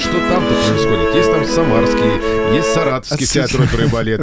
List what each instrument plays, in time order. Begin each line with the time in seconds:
0.00 cello G#3, viola B3, violin E4 E5
0.40 violin D5
0.73 viola A3, cello A3, violin C#5
1.46 cello G#3, viola B3, violin B4
2.18 cello A3, viola A3, violin C#5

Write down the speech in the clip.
что там-то происходит? Есть там Самарский, есть Саратовский театр оперы и балета.